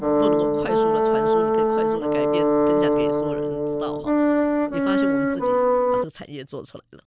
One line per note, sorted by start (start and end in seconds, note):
0.00 0.66 D3
0.66 1.99 A3
1.99 4.01 D3
4.04 4.70 D4
4.70 5.37 C#4
5.39 6.04 B3